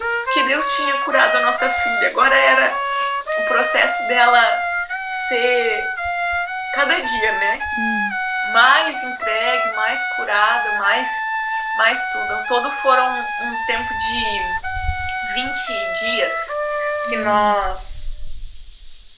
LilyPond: \new Staff \with { instrumentName = "trumpet" } { \time 4/4 \tempo 4 = 111 ais'8 c''8 cis''4 dis''4 f''4 | c''4 cis''4 dis''4 f''4~ | f''4 fis''2 f''4 | fis''4 a''4 gis''4 fis''4 |
gis''8 fis''8 e''4 fis''4 gis''4 | a''2 fis''4 gis''4~ | gis''4 a''2 fis''4~ | fis''4 e''4. d''4. | }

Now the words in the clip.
porque Deus tinha curado a nossa filha. Agora era o processo dela ser cada dia, né? Hum. Mais entregue, mais curada, mais, mais tudo. Todo foram um tempo de 20 dias que nós